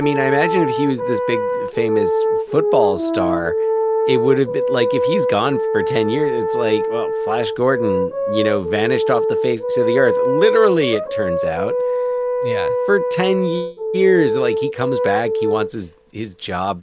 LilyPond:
\new Staff \with { instrumentName = "horn" } { \time 4/4 \tempo 4 = 122 a'2 b'4. a'8~ | a'4 gis'4 e'4 a'4~ | a'4 b'2 a'4~ | a'2.~ a'8 b'8~ |
b'8 cis''4 a'2 b'8~ | b'2 cis''16 dis''16 cis''4 b'8~ | b'1 | a'2 b'4 a'4 | }